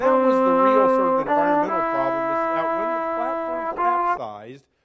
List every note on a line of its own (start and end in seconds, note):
0.01 1.26 C4
1.26 1.67 D4
1.67 3.75 E4
3.77 4.17 F4